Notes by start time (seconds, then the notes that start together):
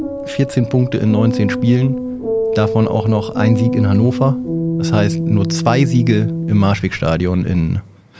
0.00 C#4
1.08 B3
2.22 A3
3.33 B3
4.44 E3